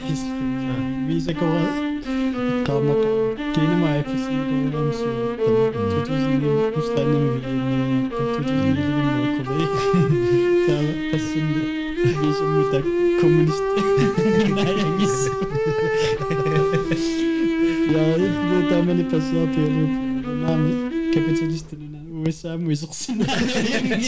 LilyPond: \new Staff \with { instrumentName = "viola" } { \time 4/4 \tempo 4 = 89 c'2 d'4 c'8 b8 | a4 d'4 c'4 ais4 | a8 ais8 c'8 a8 ais4 c'4 | ais8 c'8 d'4 g'4 f'4 |
dis'4.~ dis'16 f'16 g'4 f'4 | g'4 a'8 g'4. a'4 | g'4 e'2 d'4 | c'2 b4 e'4 | }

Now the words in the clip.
исерфигисинаанги виса кора эққаамақа кинама афиссерникореаамсиуортами 2009 русланнами виэммериарта 2011 норкорея таа пассинни висумми такку коммунист нунаянгис я det där man är passat på eller upp jag så närmare kapitalisterna USA muisерсина